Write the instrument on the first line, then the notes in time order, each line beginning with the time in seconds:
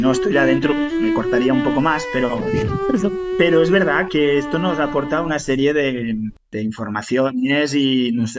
viola
0.00 F#4
0.32 E4
0.61 D4
0.90 E4
1.19 F#4
1.49 D4
1.79 B4
2.40 A4
2.67 G4
2.95 F#4
4.18 D4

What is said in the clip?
no estoy adentro, pues me cortaría un poco más, pero, pero es verdad que esto nos aporta una serie de, informaciones y,